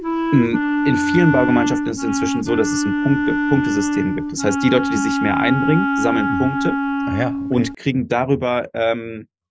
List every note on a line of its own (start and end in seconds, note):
0.00 0.48 E4
0.49 1.94 D4
1.94 2.43 C#4
2.43 4.35 D4
4.35 7.73 C#4